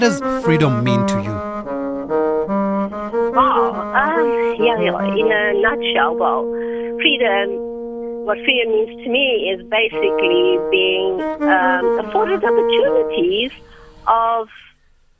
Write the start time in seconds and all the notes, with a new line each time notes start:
0.02 C#4
0.20 C4
0.42 A#3
0.62 G#3
0.84 G3
1.23 G#3
1.64 C#3
2.08 D#3
2.47 G3
2.90 G#3
3.11 A#3
3.31 C4
3.53 A#3
3.70 G#3
4.13 A#3
4.58 D#3
4.75 F3
4.97 G3
5.17 D#3
5.36 A#3
9.91 D#3
11.17 D#4
11.38 D4
11.59 C4
11.79 A#3
12.00 G#3
12.42 A#3
12.83 D#3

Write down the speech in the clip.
does freedom mean to you? Wow, um, yeah, yeah. In a nutshell, well, freedom, what freedom means to me is basically being um, afforded opportunities of